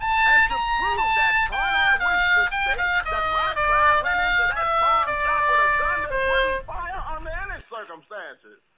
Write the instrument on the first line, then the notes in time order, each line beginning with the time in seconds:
oboe
0.00 A5
0.49 A#5
0.97 A5
1.52 G5
1.99 F5
2.51 G5
2.77 F5
3.05 D#5
3.55 D5
4.03 F5
4.55 E5
5.06 D5
6.10 C5